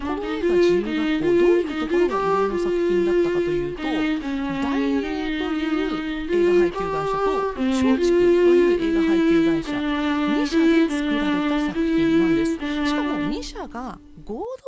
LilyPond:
\new Staff \with { instrumentName = "viola" } { \time 4/4 \tempo 4 = 143 d'8 dis'8 f'4 dis'4 f'4 | dis'8 f'8 g'4 f'2~ | f'4 dis'4 cis'2 | dis'2. f'4 |
g'2 c'4 f'4~ | f'4 e'2 d'4~ | d'4 e'4 d'2 | e'2 d'2 | }